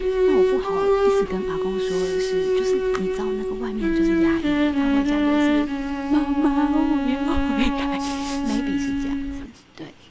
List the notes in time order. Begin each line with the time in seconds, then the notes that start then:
0.00 F#4
0.63 G4
1.27 F#4
3.80 E4
4.42 D4
4.74 C#4
5.05 D4
5.67 C#4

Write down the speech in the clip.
那我不好意思跟阿公说的是，就是你知道那个外面就是压抑，他回家就是妈妈我要回来，maybe 是这样子，对，